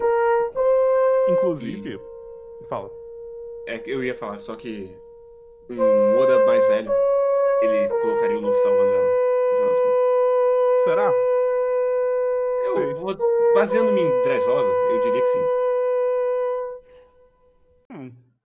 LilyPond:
\new Staff \with { instrumentName = "horn" } { \time 4/4 \tempo 4 = 114 ais'4 c''2 ais'4~ | ais'1~ | ais'2. c''4~ | c''4 cis''2 ais'4 |
b'1~ | b'1~ | b'4 ais'4 b'2~ | b'1 | }